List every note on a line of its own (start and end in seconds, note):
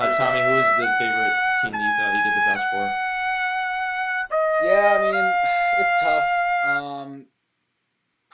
0.00 0.82 E5
0.82 1.68 F#5
1.72 2.55 G#5
2.55 4.27 F#5
4.30 5.12 D#5
5.12 6.83 F5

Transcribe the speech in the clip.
Uh, Tommy, guy who for was me. the favorite team that you thought you did the best for? Yeah, I mean, it's tough. Um,